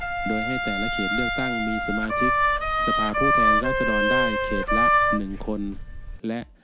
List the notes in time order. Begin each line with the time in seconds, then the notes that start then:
0.00 F5
2.09 D5
2.60 D#5
3.13 D5
3.63 C5
4.67 D5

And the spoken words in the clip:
โดยให้แต่ละเขตเลือกตั้งมีสมาชิกสภาผู้แทนราษฎรได้เขตละ 1 คน และ